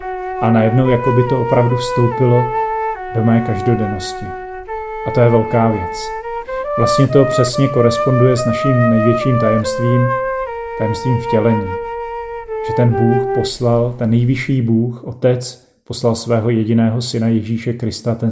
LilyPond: \new Staff \with { instrumentName = "flute" } { \time 4/4 \tempo 4 = 142 fis'2 b'4 ais'4 | b'4 a'2 fis'4~ | fis'2. a'4~ | a'2~ a'8. ais'8 c''8 d''16~ |
d''8. dis''4 d''2 dis''16~ | dis''4.~ dis''16 d''4 c''4~ c''16~ | c''8. ais'2.~ ais'16~ | ais'4. a'4 g'4. | }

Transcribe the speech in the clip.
a najednou jako by to opravdu vstoupilo do mé každodennosti. A to je velká věc. Vlastně to přesně koresponduje s naším největším tajemstvím, tajemstvím vtělení. Že ten Bůh poslal, ten nejvyšší Bůh, Otec, poslal svého jediného syna Ježíše Krista, ten